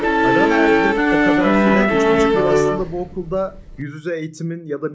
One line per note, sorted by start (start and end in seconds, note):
0.00 0.95 C#4
0.00 0.95 E4
0.00 1.38 A4
0.00 0.49 A5
0.49 0.95 G5
0.95 1.41 D4
0.95 1.64 D4
0.95 1.42 F#5
1.39 1.88 G3
1.39 1.85 B4
1.39 2.34 E5
1.64 1.76 C#4
1.76 1.87 B3
1.88 2.33 A3
1.88 2.35 C#4
1.88 2.81 A4
2.33 2.80 D3
2.33 2.82 F#4
2.33 2.80 D5